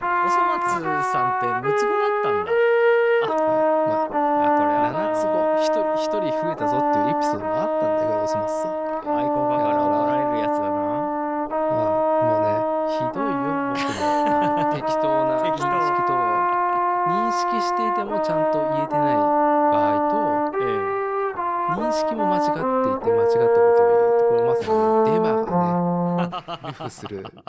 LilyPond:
\new Staff \with { instrumentName = "trombone" } { \time 4/4 \tempo 4 = 73 f'4 fis'4 gis'4 ais'4 | dis'4 d'4 dis'2 | d'4 dis'2 d'4~ | d'2 dis'2 |
cis'4 d'4 dis'4 f'4~ | f'2 dis'4 d'4~ | d'4 g'4 f'8 dis'8 d'8 c'8 | ais2 a4 f4 | }